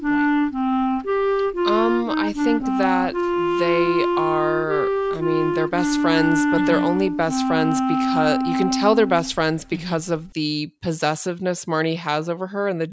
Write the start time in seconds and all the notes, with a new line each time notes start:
0.00 D4
0.50 C4
1.03 G4
1.53 F4
2.04 D#4
2.34 D4
2.59 C4
3.11 F4
4.66 G4
5.17 F4
5.71 D4
7.25 C4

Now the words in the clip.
point? Um, I think that they are. I mean, they're best friends, but they're Mhm. only best friends because you can tell they're best friends Mm-hmm. because of the possessiveness Marnie has over her and the Mhm.